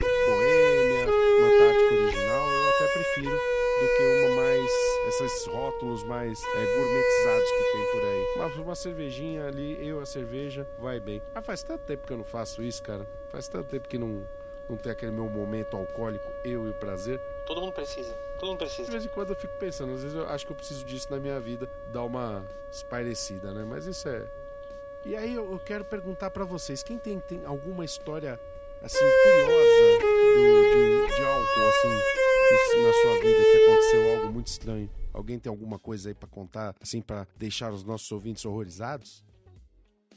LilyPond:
\new Staff \with { instrumentName = "violin" } { \time 4/4 \tempo 4 = 56 b'4 gis'4 cis''4 b'4~ | b'4 ais'4 b'2 | cis''1~ | cis''1~ |
cis''1~ | cis''1~ | cis''2. c''8 ais'8 | gis'4 cis''4 c''8 ais'8 a'4 | }